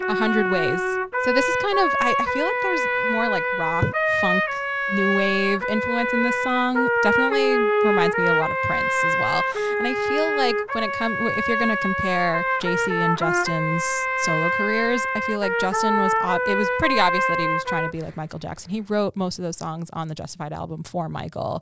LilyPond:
\new Staff \with { instrumentName = "trumpet" } { \time 4/4 \tempo 4 = 107 fis'2 b'4 cis''4 | b'2. dis''4 | cis''2 b'2 | ais'4 gis'4. ais'8 c''4~ |
c''4 gis'2 cis''4~ | cis''2 c''8 ais'8 a'8 f'8 | c''2.~ c''8 ais'8 | a'4 b'4 c''4. b'8 | }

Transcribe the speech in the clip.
A hundred ways. So this is kind of I, I feel like there's more like rock, funk, new wave influence in this song. Definitely reminds me a lot of Prince as well. And I feel like when it comes if you're going to compare JC and Justin's solo careers, I feel like Justin was ob- it was pretty obvious that he was trying to be like Michael Jackson. He wrote most of those songs on the Justified album for Michael.